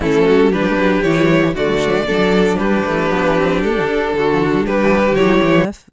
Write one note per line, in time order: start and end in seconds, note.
0.00 0.51 A3
0.00 0.53 C#4
0.00 0.24 E4
0.00 0.52 A4
0.24 0.50 F#4
0.50 0.75 G3
0.50 1.04 D4
0.50 1.53 G4
0.50 1.02 B4
0.75 1.01 F#3
1.02 1.54 E3
1.02 1.55 E4
1.02 1.54 C#5
1.53 2.05 D3
1.53 2.07 A3
1.53 2.05 F#4
1.53 2.58 D5
2.06 2.57 F#3
2.06 5.17 D4
2.06 2.58 A4
2.57 2.83 G3
2.57 4.14 G4
2.57 3.61 B4
2.85 3.11 A3
3.11 3.37 B3
3.37 3.63 C4
3.62 4.13 D4
3.62 4.66 A4
4.13 4.65 D3
4.13 4.66 F#4
4.66 5.14 G3
4.66 5.65 G4
4.66 5.15 B4
5.14 5.40 F#3
5.14 5.65 E4
5.14 5.65 C#5
5.42 5.65 E3